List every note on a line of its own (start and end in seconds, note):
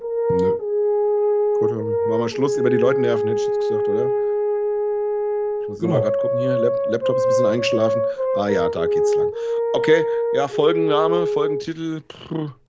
0.00 0.58 A#4
0.59 1.75 G#4
1.76 2.31 A#4
2.31 5.80 G#4
5.84 7.00 C#5
7.00 7.56 C5
7.56 8.14 C#5
8.16 8.45 C5
8.46 8.74 A#4
8.74 9.32 G#4
9.32 10.48 A#4
10.49 11.66 G#4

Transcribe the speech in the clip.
Nö. Gut, machen wir Schluss. Über die Leute nerven, hätte ich jetzt gesagt, oder? Ich muss Genau. mal gerade gucken hier. Lap Laptop ist ein bisschen eingeschlafen. Ah ja, da geht's lang. Okay, ja, Folgenname, Folgentitel. Puh,